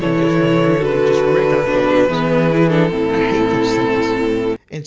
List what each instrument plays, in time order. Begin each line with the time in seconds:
0.00 cello E3, viola E4, violin A4 C#5
0.78 cello D3, viola F#4, violin B4
1.66 cello B2, viola D4
2.08 cello E3, viola B3, violin G#4
2.50 viola E4
2.69 viola D4, violin A4
2.89 cello A2, viola C4, violin E4